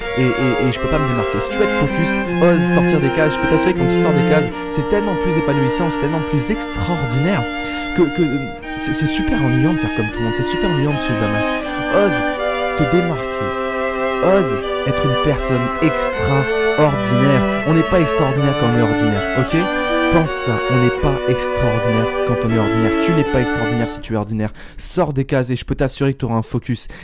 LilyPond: <<
  \new Staff \with { instrumentName = "violin" } { \time 4/4 \tempo 4 = 80 f''4 e''4 f''8 g''8 gis''4 | g''4 f''4 ais'2~ | ais'8. f''2~ f''8. g''8~ | g''4 gis''8 ais''4 gis''4 g''8~ |
g''8 f''4 e''2 d''8~ | d''8 e''4 fis''4 e''4.~ | e''8 fis''4. g''4 fis''4 | d''2 e''4 fis''4 | }
  \new Staff \with { instrumentName = "violin" } { \time 4/4 cis''4 c''2. | ais'4 a'4 ais'2~ | ais'1~ | ais'2~ ais'8 dis''4 d''8~ |
d''4. c''2 d''8~ | d''8 c''4. d''4. cis''8~ | cis''8 d''8 d'8 e''8 d''4 cis''4 | b'2 a'2 | }
  \new Staff \with { instrumentName = "viola" } { \time 4/4 ais'8 gis'8 g'4 c'4 f'4~ | f'8 e'8 f'8 dis'8 d'2~ | d'2.~ d'8 dis'8~ | dis'4. f'4 dis'4 d'8~ |
d'8 g'2.~ g'8~ | g'4. a'4 b'4 a'8~ | a'2 d'8 e'8 fis'4~ | fis'4 g'4 e'4 d'4 | }
  \new Staff \with { instrumentName = "cello" } { \time 4/4 ais4 c'8 ais8 gis8 g8 f4 | c'4 f4 ais2~ | ais2.~ ais8 dis'8~ | dis'4. d'4 c'4 b8~ |
b4. c'2 b8~ | b8 c'8 b8 a4 g4 a8~ | a8 d8 d'8 cis'8 b4 ais4 | b2 cis'4 d'4 | }
>>